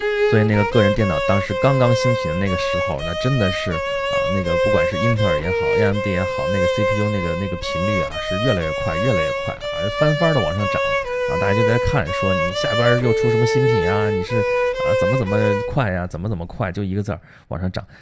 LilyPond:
\new Staff \with { instrumentName = "violin" } { \time 4/4 \tempo 4 = 122 gis'4 ais'8 c''8 cis''4 c''4~ | c''4 cis''4 dis''4. cis''8~ | cis''4 c''4 cis''8 c''8 ais'4 | c''2.~ c''8 cis''8~ |
cis''8 dis''4 cis''2 d''8~ | d''4. cis''4 b'4.~ | b'8 cis''4 d''4 a'4.~ | a'4 b'4 c''4 b'4 | }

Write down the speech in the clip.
所以那个个人电脑当时刚刚兴起的那个时候，那真的是啊，那个不管是英特尔也好，AMD 也好，那个 CPU 那个那个频率啊是越来越快，越来越快啊，翻番的往上涨 啊，大家就在看说你下边又出什么新品啊，你是啊怎么怎么快呀，怎么怎么快，就一个字儿往上涨。